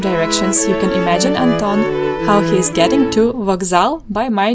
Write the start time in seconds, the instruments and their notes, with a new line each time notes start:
0.00 cello G#3, viola E4, violin B4 E5
0.56 cello A3, violin A4 C#5
0.82 cello C#4
1.09 cello F#3, viola D4, violin D5
1.35 cello E3, viola E4, violin G#4
1.63 cello D3, viola F#4, violin A4 C#5
1.91 violin B4
2.18 cello E3, viola E4
2.46 violin G#4
2.63 viola D4
2.71 cello A2, viola C#4, violin E4 A4